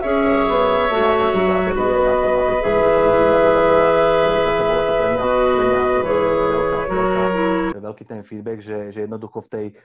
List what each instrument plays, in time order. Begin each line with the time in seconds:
0.00 bassoon C#4, clarinet G#4, oboe C#5, flute E5
0.48 bassoon B3
0.89 bassoon A3, clarinet F#4
1.33 bassoon F#3
1.74 bassoon B3, oboe B4, flute D#5
2.59 bassoon E3, clarinet G#4, flute E5
5.17 bassoon B2, clarinet F#4, flute D#5
6.02 bassoon E3, clarinet G#4, flute C#5
6.87 bassoon F#3, clarinet F#4, oboe A#4
7.32 clarinet E4